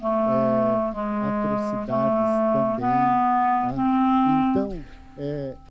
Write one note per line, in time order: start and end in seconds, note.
0.00 0.92 A3
0.92 1.86 G#3
1.87 2.79 A3
2.79 3.72 B3
3.73 4.67 C4